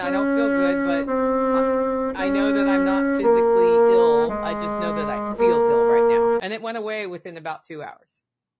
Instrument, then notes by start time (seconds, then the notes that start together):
bassoon
0.02 C#4
1.06 C4
2.18 C#4
3.22 A#3
4.28 G#3
5.38 A#3